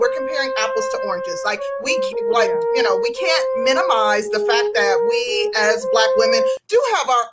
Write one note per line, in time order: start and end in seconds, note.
0.00 1.56 C5
1.56 1.83 C#5
1.85 2.12 C5
2.12 3.15 A#4
3.15 4.20 C5
4.21 4.73 G#4
4.73 5.25 A#4
5.27 5.54 G#4
5.54 5.80 A#4
5.80 6.57 C5